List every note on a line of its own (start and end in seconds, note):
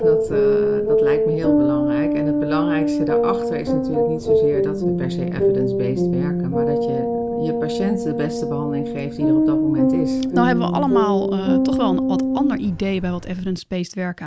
0.00 0.28 A3
0.30 0.85 G#3
0.85 1.42 A3
1.43 3.08 D4
3.08 3.65 A#3
3.66 3.93 C4
3.93 4.21 A#3
4.26 4.53 A3
4.53 4.80 G3
4.80 5.36 F3
5.38 5.95 G3
5.95 6.52 F3
6.52 9.20 A#3
9.20 9.76 D#4
9.76 10.31 C4
10.31 10.88 F3
10.89 11.45 G3
11.45 12.58 C4